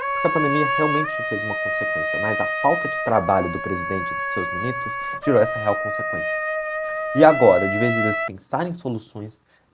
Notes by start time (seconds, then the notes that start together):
0.00 C#5
1.03 D#5
3.14 C#5
5.22 D#5
7.28 E5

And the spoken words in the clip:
Porque a pandemia realmente fez uma consequência, mas a falta de trabalho do presidente e de seus ministros gerou essa real consequência. E agora, de vez de eles pensarem em soluções,